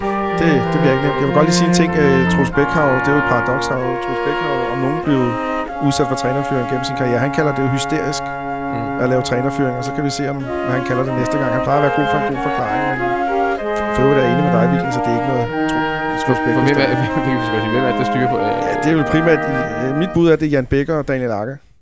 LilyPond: <<
  \new Staff \with { instrumentName = "flute" } { \time 4/4 \tempo 4 = 95 d''4 c''2. | ais'2 cis''2 | dis''4 f''2.~ | f''1~ |
f''8 dis''8 cis''8 dis''4 f''4 fis''8~ | fis''8 f''4 dis''4 f''4.~ | f''8 g''2.~ g''8 | f''2 dis''2 | }
  \new Staff \with { instrumentName = "oboe" } { \time 4/4 ais'2. a'4 | f'2 ais'2 | gis'1~ | gis'1~ |
gis'2~ gis'8 c''4 cis''8 | gis'4 ais'8 c''2 ais'8~ | ais'2. c''4~ | c''4 ais'8 gis'8 g'2 | }
  \new Staff \with { instrumentName = "saxophone" } { \time 4/4 g'2 f'4. dis'8 | cis'2 f'2 | dis'4 cis'2.~ | cis'1~ |
cis'8 f'4 dis'4 gis'4 cis'8 | dis'8 f'8 g'8 gis'2 d'8~ | d'8 dis'2.~ dis'8~ | dis'4 d'4 ais2 | }
  \new Staff \with { instrumentName = "cello" } { \time 4/4 g8 f8 e8 c8 f4 f,4 | ais,2 ais2 | c'4 cis'2 cis4~ | cis1~ |
cis8 cis'4 c'4 ais8 gis8 ais8 | c'8 cis'4 gis4 f4 ais8~ | ais8 dis4 dis'4 d'8 c'8 ais8 | gis4 ais4 dis2 | }
>>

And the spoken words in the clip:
Det, det bliver ikke nemt. Jeg vil godt lige sige en ting. Øh, Troels Bæk har jo, det er jo et paradoks, har Troels Bæk har jo om nogen blevet udsat for trænerføring gennem sin karriere. Han kalder det jo hysterisk Mm. at lave trænerføring, og så kan vi se, om, hvad han kalder det næste gang. Han plejer at være god for en god forklaring, men for, for øvrigt er jeg enig med dig, Vilken, så det er ikke noget, tro, For, for hvem er, det kan vi sige, hvem er det, der styrer for? Øh, Ja, det er vel primært, i, øh, mit bud er, det er Jan Bækker og Daniel Akke,